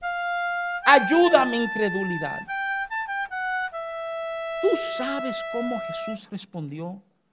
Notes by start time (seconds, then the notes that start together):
0.01 F5
0.81 G5
1.22 A5
2.47 G5
2.89 A5
3.06 G5
3.30 F#5
3.71 E5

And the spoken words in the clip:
Ayuda a mi incredulidad. ¿Tú sabes cómo Jesús respondió